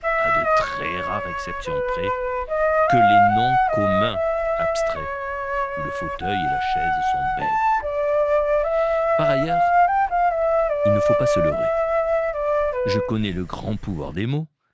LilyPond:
\new Staff \with { instrumentName = "flute" } { \time 4/4 \tempo 4 = 146 e''4 dis''8 cis''2~ cis''8 | b'2 dis''4 f''4 | fis''4 dis''4 e''2 | cis''2. fis''4~ |
fis''2 a''4 d''4~ | d''4 e''2 f''4 | g''8 f''8 e''4 d''2 | e''2 d''4 b'4 | }